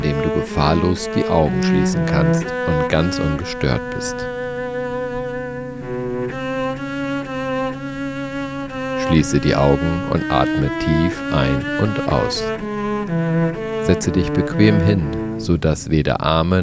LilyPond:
\new Staff \with { instrumentName = "cello" } { \time 4/4 \tempo 4 = 124 a4 gis4 a4 fis4 | e4 b4 cis'4 b4~ | b1 | b,4 c'4 cis'4 c'4 |
cis'2 c'4 cis'4~ | cis'4 dis'4 e'4 cis'4 | d'8 cis'8 b8 a8 gis4 e4 | a4 d4 e4 a,4 | }